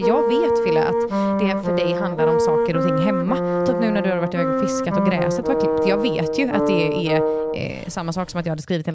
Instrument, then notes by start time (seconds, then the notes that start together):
bassoon
0.00 A#3
1.09 G3
1.62 F3
2.16 A#3
2.71 C4
3.26 F3
4.33 C4
4.89 G3
5.14 F3
5.41 D#3
6.48 D3
7.04 D#3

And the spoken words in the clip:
Jag vet Fille att det för dig handlar om saker och ting hemma. Typ nu när du har varit iväg och fiskat och gräset var klippt. Jag vet ju att det är eh, samma sak som att jag hade skrivit en